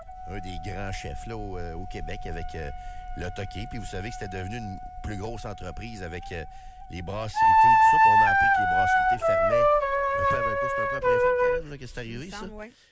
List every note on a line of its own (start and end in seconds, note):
0.00 7.34 F#5
7.34 8.26 A5
8.26 8.54 G5
8.54 9.15 F#5
9.21 9.50 E5
9.50 9.80 D5
9.80 11.01 C#5
11.01 11.62 B4